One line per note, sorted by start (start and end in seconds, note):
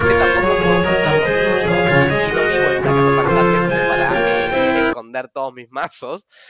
0.00 0.40 A#3
0.00 0.43 F4
0.00 0.20 A#4
0.00 0.84 C#5
0.20 0.41 C5
0.40 0.61 F#3
0.40 0.84 G#4
0.40 1.24 C#5
0.62 0.83 F3
0.83 1.04 F#3
0.83 1.25 A#4
0.83 1.66 D#5
1.05 1.26 D#3
1.24 1.44 G#3
1.24 1.87 G#4
1.24 1.65 C5
1.44 1.65 F#3
1.66 1.87 F3
1.66 2.31 C#5
1.66 1.98 F5
1.87 2.10 C#3
1.87 2.08 F4
1.99 2.09 F#5
2.09 2.83 G#3
2.09 2.30 G#4
2.09 2.82 D#5
2.31 2.83 F#4
2.31 2.50 A#4
2.50 2.81 C5
2.83 3.25 C#3
2.83 4.52 F4
2.83 3.26 G#4
2.83 3.27 C#5
3.26 3.67 F3
3.26 3.65 A4
3.26 3.69 C5
3.65 4.09 G#3
3.65 4.07 C5
3.65 4.11 G#5
4.10 4.50 A#3
4.10 4.52 C#5
4.10 4.93 G5
4.50 4.92 C4
4.50 4.93 E4
4.50 4.73 C5
4.73 4.93 A#4